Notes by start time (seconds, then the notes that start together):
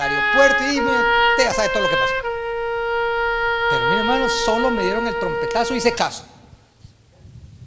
0.00 G#4
0.75 A#4
1.50 C5
2.23 A#4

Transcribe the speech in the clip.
aeropuerto y me, ya sabe todo lo que pasó. Pero mi hermano, solo me dieron el trompetazo y hice caso.